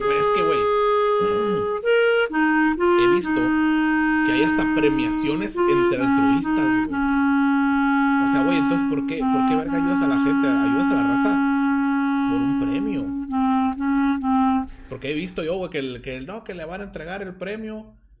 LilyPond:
\new Staff \with { instrumentName = "clarinet" } { \time 4/4 \tempo 4 = 131 gis'1 | ais'4 dis'4 f'4 dis'4~ | dis'1 | f'4 cis'4 dis'4 cis'4~ |
cis'1 | c'4 cis'2.~ | cis'1~ | cis'4 c'4 cis'4 c'4 | }